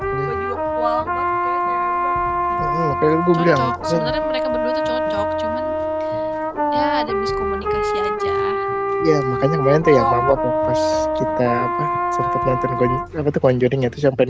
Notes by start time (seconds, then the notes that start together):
0.00 G4
0.56 D#4
1.06 F4
3.82 D#4
6.56 D4
7.07 G4
7.64 G#4
8.17 G4
9.83 F4
10.35 D#4
11.45 F4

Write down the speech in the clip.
ya. gue juga petualang banget kayak cewek lu bar. Mm, makanya gue bilang cocok "Eh, sebenarnya mereka berdua tuh cocok cuman ya ada miskomunikasi aja. Ya makanya kemarin tuh ya Oh. mama ya pas kita apa sempat nonton kon- apa tuh conjuring itu sampai